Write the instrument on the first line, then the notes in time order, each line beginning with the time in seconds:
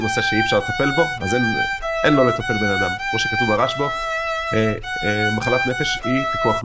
violin
0.00 G5
0.59 F#5
1.20 G5
1.81 E5
2.39 F#5
2.98 G5
3.58 E5
4.83 F#5
5.40 G5
5.70 F#5
6.02 E5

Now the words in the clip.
נושא שאי אפשר לטפל בו, אז אין, אין לו לטפל בן אדם, כמו שכתוב ברשב"ו, אה, אה, מחלת נפש היא פיקוח